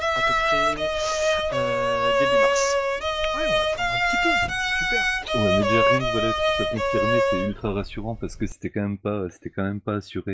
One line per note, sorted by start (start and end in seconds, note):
0.00 0.75 E5
0.77 1.51 D#5
1.51 3.00 C#5
3.00 3.75 D#5
3.77 4.48 F5
4.48 5.23 F#5
5.27 5.62 D#5
5.62 5.99 C#5
6.00 6.75 D#5
6.77 7.52 C#5